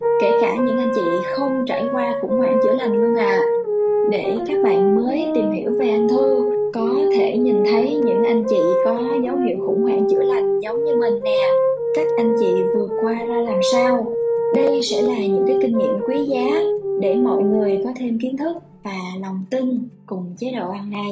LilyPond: \new Staff \with { instrumentName = "horn" } { \time 4/4 \tempo 4 = 107 ais'4 c''2 cis''4 | c''4 ais'4. gis'4 g'16 f'16 | g'4 dis'4 gis'2 | g'4 gis'4 ais'4 c''4 |
ais'8 f'8 g'2 ais'4 | c''4 ais'2 a'8 ais'8 | c''4 ais'4. gis'8 g'4 | c''8 ais'8 gis'4 g'2 | }